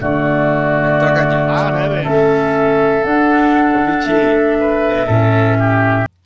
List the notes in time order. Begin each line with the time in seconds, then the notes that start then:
0.00 D3 A3 F#4 D5
2.02 A3 C#4 A4 E5
3.03 D4 F#5
4.04 A3 E5
4.60 B4
5.06 A2 C#4 A4
5.58 G4